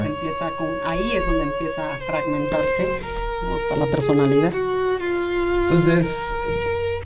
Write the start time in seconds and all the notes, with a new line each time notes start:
0.00 C#5
2.00 C5
3.01 A#4
4.00 G#4
4.52 F#4
5.00 F4
6.01 A#4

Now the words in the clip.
Se empieza con, ahí es donde empieza a fragmentarse hasta la personalidad. Entonces,